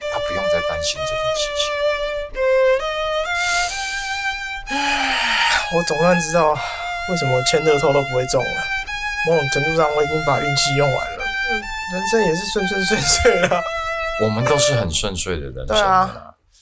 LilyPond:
\new Staff \with { instrumentName = "violin" } { \time 4/4 \tempo 4 = 129 d''2 dis''4 d''4~ | d''4 c''4 dis''4 f''4 | g''2 gis''8. g''16 ais''4 | gis''2 f''2~ |
f''2 g''4 gis''4 | g''4 f''2. | g''4 a''2 g''4 | f''4 e''2 d''4 | }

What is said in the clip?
他不用再担心这件事情。我总算知道为什么签乐透都不会中了。某种程度上，我已经把运气用完了，人生也是顺顺遂遂了。我们都是很顺遂的人生啊。